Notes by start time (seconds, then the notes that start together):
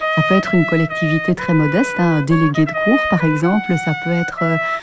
0.00 D#5
0.44 E5
0.89 D#5
1.37 B4
2.29 C#5
2.54 D#5
2.66 E5
2.73 D#5
3.19 B4
3.42 F#5
4.36 E5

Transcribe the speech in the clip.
Ça peut être une collectivité très modeste, hein, un délégué de cours par exemple, ça peut être euh,